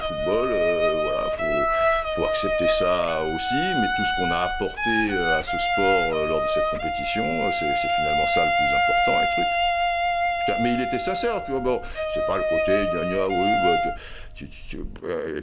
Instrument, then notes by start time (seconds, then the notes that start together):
violin
0.00 D#5
1.38 E5
2.04 D#5
3.07 F#5
4.76 G#5
5.08 F#5
5.46 F5
6.12 D#5
6.79 F5
11.94 D#5
13.28 F5